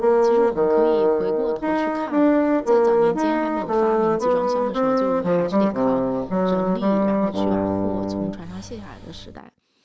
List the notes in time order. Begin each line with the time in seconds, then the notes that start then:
0.00 A#3
0.54 D#3
1.61 D#4
2.11 D4
2.65 A#3
3.14 D#4
3.67 A3
4.19 B3
4.73 C4
5.23 F3
5.50 G3
5.72 C3
6.30 F#3
6.79 G3
7.32 G2